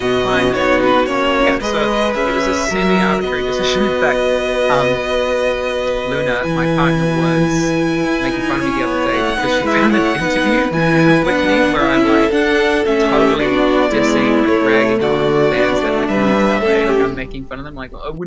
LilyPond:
<<
  \new Staff \with { instrumentName = "violin" } { \time 4/4 \tempo 4 = 112 dis''4 cis''8 b'8 cis''4 dis''4 | e''2 dis''2~ | dis''1 | gis''1~ |
gis''4 fis''4 e''8 fis''4. | gis''4 fis''4 e''4 fis''4 | e''4 d''2 cis''4 | d''2 e''2 | }
  \new Staff \with { instrumentName = "violin" } { \time 4/4 fis'2. b'4~ | b'4 ais'4 b'2~ | b'1~ | b'1 |
cis''4. b'4 cis''8 b'4~ | b'2~ b'8 a'4.~ | a'8 g'8 fis'4 e'2 | fis'2 b'4 a'8 g'8 | }
  \new Staff \with { instrumentName = "viola" } { \time 4/4 b8 cis'8 dis'4 cis'4 gis'4~ | gis'4 fis'2.~ | fis'1 | e'1~ |
e'4. dis'8 e'4 dis'4 | e'4 d'4 e'4 d'4 | cis'4 d'4 b4 a4~ | a4 d'2 cis'4 | }
  \new Staff \with { instrumentName = "cello" } { \time 4/4 b,4 b4 ais4 gis4 | cis'4 fis4 b2~ | b1 | e2. e'8 dis'8 |
cis'8 b8 a8 b8 gis8 a8 b4 | e4 b4 cis'4 d'4 | a4 b4 gis4 a4 | d4 b8 a8 g4 a4 | }
>>